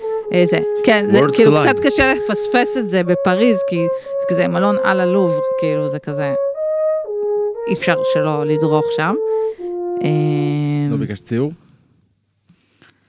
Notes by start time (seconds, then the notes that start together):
0.00 A4
0.22 G#4
3.03 C#5
3.74 C5
4.02 C#5
4.50 C5
6.07 C#5
6.54 D#5
7.04 G#4
7.54 A#4
7.80 C5
8.29 A#4
9.05 A4
9.58 F4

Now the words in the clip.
אה, זה, כן, זה כאילו collide. קצת קשה לפספס את זה בפריז, כי זה כזה מלון על הלובר, כאילו זה כזה, אי אפשר שלא לדרוך שם. אה, לא ביקשת ציור?